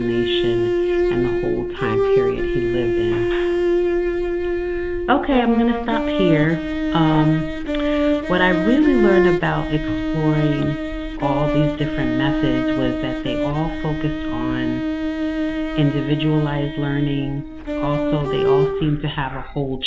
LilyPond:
\new Staff \with { instrumentName = "viola" } { \time 4/4 \tempo 4 = 102 f'2. g'4 | f'1~ | f'4 ais4 d'4 dis'4~ | dis'4 d'4 dis'4 f'4 |
dis'2. d'4 | dis'2~ dis'8 d'8 dis'4~ | dis'1~ | dis'2 d'4 g'4 | }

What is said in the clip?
nation and the whole time period he lived in. Okay, I'm going to stop here. Um, what I really learned about exploring all these different methods was that they all focused on individualized learning. Also, they all seem to have a whole